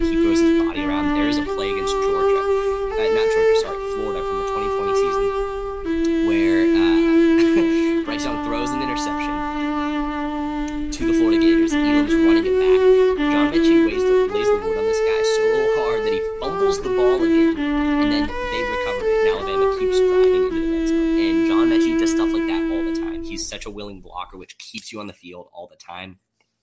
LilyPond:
\new Staff \with { instrumentName = "viola" } { \time 4/4 \tempo 4 = 82 e'4 d'4 g'2 | a'4 g'2. | e'2. d'4~ | d'2. e'4 |
d'8 e'8 fis'4 d'8 e'8 fis'8 gis'8 | a'2~ a'8 g'8 fis'8 e'8 | d'4 b'4 a'8 g'8 fis'4 | e'1 | }